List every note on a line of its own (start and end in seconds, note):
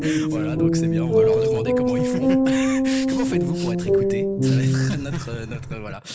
0.00 0.55 D#3
0.56 1.10 E3
1.10 1.65 A3
1.65 2.20 B3
2.20 3.30 C4
3.31 3.86 F3
3.86 4.37 G3
4.37 4.92 C3